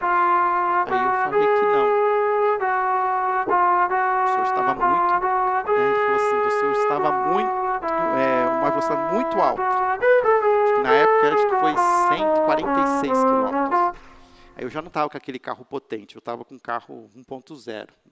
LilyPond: \new Staff \with { instrumentName = "trombone" } { \time 4/4 \tempo 4 = 138 f'2 fis'4 gis'4~ | gis'2 fis'2 | f'4 fis'2 f'4 | fis'4 gis'2. |
fis'2 e'2~ | e'2 fis'4 b'8 a'8 | gis'4 a'4 gis'8 fis'8 f'4 | dis'4 cis'4 c'4 cis'8 f'8 | }